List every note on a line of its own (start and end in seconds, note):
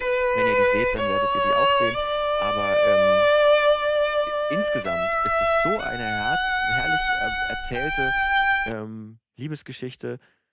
0.00 0.95 B4
0.97 1.94 C#5
1.94 4.84 D5
4.85 5.78 E5
5.78 7.72 F#5
7.74 8.71 G5